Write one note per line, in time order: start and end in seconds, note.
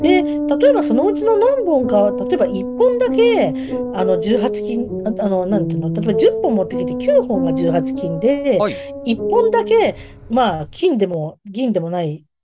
0.00 1.20 D4
1.20 1.81 C#4
1.82 3.05 B3
3.06 3.67 C4
3.69 3.97 B3
3.97 4.26 A3
4.26 4.88 G#3
4.89 5.49 F#3
5.49 6.10 E3
6.10 6.71 A3
6.71 7.32 B3
7.33 7.94 C4
7.94 9.16 C#4
9.17 9.78 G#3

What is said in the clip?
で、例え ばそのうちの何本か、例えば1本だ け、あの、18金、あ、あの、なんていうの、例えば10本持ってきて9本が18金で、はい。1本だけ、まあ、金でも銀でもない、